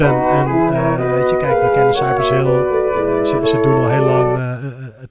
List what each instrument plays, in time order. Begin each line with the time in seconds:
0.00 tuba B3, horn D#4, flute F#4 B4
0.46 tuba E3, horn E4, flute G#4
0.74 flute A#4 C#5
0.97 tuba B3, horn F#4, flute B4 D#5
1.45 tuba A#3, horn G#4, flute F5
1.72 tuba G#3
1.94 tuba A#3, horn F#4, flute C#5 F#5
2.18 flute E5
2.43 tuba B3, flute B4 D5
2.69 tuba A3
2.94 tuba G#3, horn E4
3.41 tuba A3, flute A4 C#5
3.89 tuba G#3, horn F#4, flute D5
4.14 tuba F#3